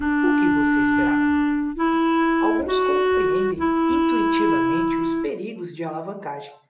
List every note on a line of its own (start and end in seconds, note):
0.00 1.76 D4
1.76 2.64 E4
2.65 3.53 F#4
3.57 5.28 E4